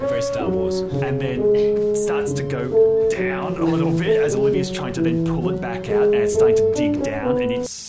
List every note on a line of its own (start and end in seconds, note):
0.00 0.44 C#4
0.44 0.90 F#3
0.91 1.36 C#3
1.38 2.27 G#3
2.27 2.71 C#3
2.71 3.16 A3
3.16 3.58 F#3
3.58 4.03 E3
4.06 4.28 A3
4.30 4.52 G#3
4.52 4.96 F#3
4.96 5.41 E3
5.42 5.87 F#3
5.88 6.33 G#3
6.33 6.75 A3
6.75 6.97 D4
6.99 7.22 C#4
7.22 7.67 B3